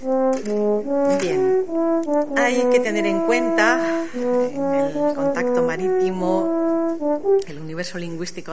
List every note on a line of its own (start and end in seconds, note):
0.00 0.41 C4
0.43 0.83 G#3
0.83 1.24 C#4
1.25 1.66 F#4
1.67 2.05 E4
2.05 2.26 D4
2.28 2.47 C#4
2.47 2.86 B3
2.86 4.09 E4
4.13 4.50 B3
4.50 4.91 C#4
4.93 5.13 D4
5.14 5.33 C#4
5.33 5.74 B3
5.74 6.15 F#4
6.18 6.99 E4
6.99 7.20 D4
7.23 7.44 G4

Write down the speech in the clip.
Bien, hay que tener en cuenta en el contacto marítimo el universo lingüístico